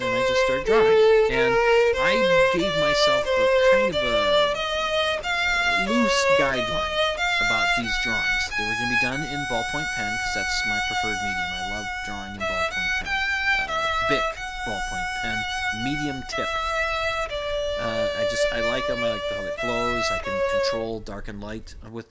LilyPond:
\new Staff \with { instrumentName = "violin" } { \time 4/4 \tempo 4 = 92 c''4 a'4 ais'4 c''4 | d''4 c''4 d''4 dis''4 | f''4 cis''4 dis''4 f''4 | fis''4 gis''4 fis''2~ |
fis''2. e''8 fis''8 | g''4 e''4 fis''2~ | fis''4 e''4. d''4.~ | d''2 e''4 cis''4 | }